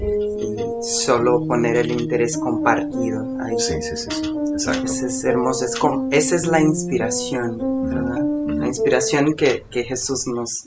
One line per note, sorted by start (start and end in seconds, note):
0.00 0.56 G#3
0.56 1.14 A#3
1.17 2.32 D#3
2.32 2.61 D#4
2.61 2.90 D4
2.92 3.48 C4
3.48 4.06 A#3
4.06 4.35 D#4
4.35 4.64 D4
4.65 5.23 C4
5.26 5.81 A#3
5.81 6.39 C4
6.41 6.99 F3
6.99 7.57 B3
7.58 8.13 C4
8.13 8.72 D4
8.76 9.34 A3